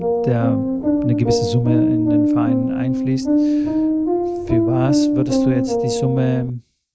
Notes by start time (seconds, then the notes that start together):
0.00 A#3
0.40 C4
0.83 D4
1.25 A#3
1.64 D#4
2.05 D4
2.45 C4
3.25 D4
3.66 D#4
4.06 F4
4.48 E4
4.85 D4
5.29 C4
5.67 A#3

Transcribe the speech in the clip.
der eine gewisse Summe in den Verein einfließt. Für was würdest du jetzt die Summe